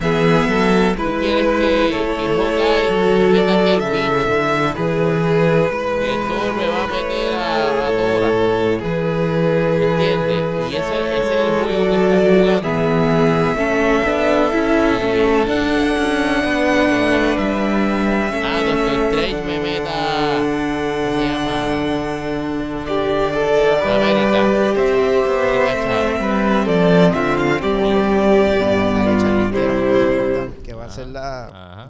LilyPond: <<
  \new Staff \with { instrumentName = "violin" } { \time 4/4 \tempo 4 = 63 e''4 b'4 cis''4. d''8 | e''4 b'2~ b'16 cis''8.~ | cis''4~ cis''16 b'2 cis''8.~ | cis''16 d''4 e''2~ e''8.~ |
e''16 fis''2 e''4.~ e''16~ | e''16 fis''2.~ fis''8. | d''2 e''2 | d''8 e''16 f''16 d''2 c''4 | }
  \new Staff \with { instrumentName = "violin" } { \time 4/4 gis'8 a'8 b'4 a'2~ | a'4 gis'4 b'4.~ b'16 a'16 | gis'16 a'4 gis'2 a'8.~ | a'4~ a'16 gis'4 a'4.~ a'16~ |
a'4~ a'16 b'2 a'8.~ | a'1 | g'8 a'8 b'4 c''4. b'8 | a'8 f'8 g'4. f'8 e'4 | }
  \new Staff \with { instrumentName = "viola" } { \time 4/4 b4 e'2 fis'4 | e'1~ | e'1~ | e'16 fis'4 b4 cis'8 d'8 e'8 cis'16~ |
cis'16 d'2. cis'8.~ | cis'16 d'2.~ d'8.~ | d'4 g'2 c'4~ | c'2 b4 g4 | }
  \new Staff \with { instrumentName = "cello" } { \time 4/4 e8 fis8 gis4 a4 fis4 | cis8 d8 e4 gis4~ gis16 a8.~ | a16 a,4 e2 a8 gis16~ | gis16 fis4 e4 a8 b8 cis'8 a16~ |
a16 d'8 cis'8 b8 a8 g4 a8.~ | a16 d2.~ d8.~ | d4 g4 c'8 b8 a8 g8 | f8 d8 g4 g,4 c4 | }
>>